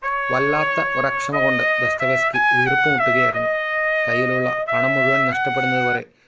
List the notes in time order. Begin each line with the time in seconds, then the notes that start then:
0.02 C#5
1.32 D#5
1.99 E5
2.33 G#5
2.66 F#5
2.99 E5
3.33 D#5
4.66 E5
5.32 F#5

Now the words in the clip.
വല്ലാത്ത ഒരക്ഷമ കൊണ്ട് ദസ്തവേസ്കി വീർപ്പ് മുട്ടുകയായിരുന്നു കയ്യിലുള്ള പണം മുഴുവൻ നഷ്ടപ്പെടുന്നതുവരെ